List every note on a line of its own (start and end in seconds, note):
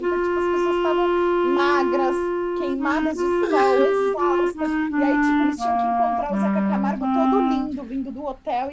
0.00 2.77 F4
2.77 3.12 D#4
3.14 3.48 F4
3.48 4.16 G4
4.16 4.51 F4
4.54 4.89 D#4
4.89 5.56 D4
5.56 6.25 A#3
6.26 6.95 G3
6.98 7.68 C4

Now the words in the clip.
Então, tipo, as pessoas estavam magras, queimadas de sol, exaustas. E aí, tipo, eles tinham que encontrar o Zeca Camargo todo lindo, vindo do hotel,